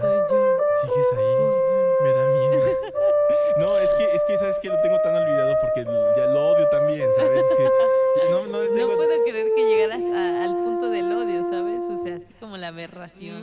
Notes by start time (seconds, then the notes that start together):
0.00 D5
0.29 C5
0.58 D5
0.88 B4
1.15 C5
2.93 D5
4.67 D#5
5.85 D5
6.99 C5
8.46 A#4
9.34 A4
9.92 F4